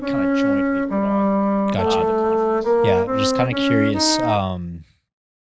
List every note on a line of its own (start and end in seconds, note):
0.00 0.87 C#4
0.89 1.76 G3
1.76 2.63 A3
2.63 3.06 A#3
3.06 3.49 C4
3.50 3.93 C#4
3.93 4.37 D#4